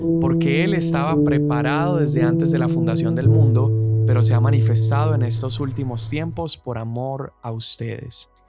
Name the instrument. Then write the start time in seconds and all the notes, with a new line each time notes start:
tuba
0.00 E3
1.08 D3
2.13 E3
3.22 A2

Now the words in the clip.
porque Él estaba preparado desde antes de la fundación del mundo, pero se ha manifestado en estos últimos tiempos por amor a ustedes.